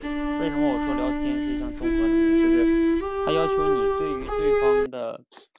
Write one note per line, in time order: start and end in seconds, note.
0.02 1.82 D4
1.82 3.00 E4
3.00 4.21 G4
4.27 4.86 G#4